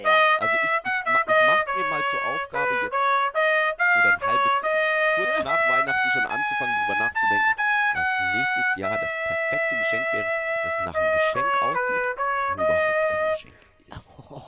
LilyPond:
\new Staff \with { instrumentName = "trumpet" } { \time 4/4 \tempo 4 = 143 dis''4 e''4 fis''8 e''8 dis''4 | cis''2 b'4 cis''4 | dis''4 f''4 cis''4 dis''4~ | dis''4 e''4 fis''4 gis''4~ |
gis''4 a''4 gis''4 fis''4~ | fis''4 e''2.~ | e''2 dis''4 cis''4 | b'4 cis''4 dis''2 | }